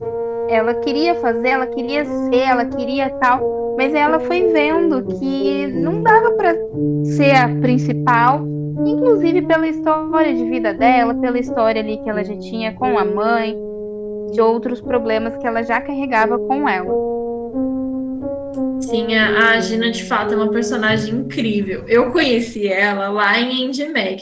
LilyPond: \new Staff \with { instrumentName = "tuba" } { \time 4/4 \tempo 4 = 89 ais2. c'4 | cis'4 ais4 b8 a8 g8 fis8 | g8 e8 a4 d2~ | d4 d'4 dis'4 e'4 |
c'4 cis'4 fis4 gis4~ | gis2 cis'2 | gis4 ais4 c'4 cis'8 c'8 | ais8 gis8 fis4 gis4 cis4 | }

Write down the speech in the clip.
Ela queria fazer, ela queria ser, ela queria tal, mas ela foi vendo que não dava para ser a principal, inclusive pela história de vida dela, pela história ali que ela já tinha com a mãe, de outros problemas que ela já carregava com ela. Sim, a, Gina de fato é uma personagem incrível. Eu conheci ela lá em Andy Mac.